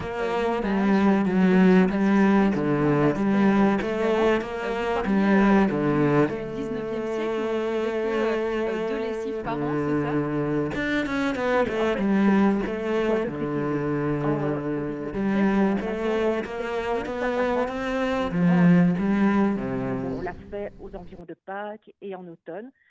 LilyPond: \new Staff \with { instrumentName = "cello" } { \time 4/4 \tempo 4 = 95 ais4 g4 fis4 g4 | d4 g4 a4 ais4 | g4 d4 a2~ | a2. d4~ |
d4 d'8 cis'8 b8 a8 g4 | a4 d2. | g4 a4 ais4 b4 | c'4 f4 g4 c4 | }